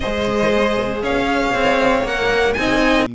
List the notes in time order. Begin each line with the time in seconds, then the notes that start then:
0.00 G#3 G#4 C5 D#5
1.02 C#4 C#5 F5
1.53 C4
2.03 A#3 A#4 F#5
2.53 C4 D#4 G#5
2.59 D#5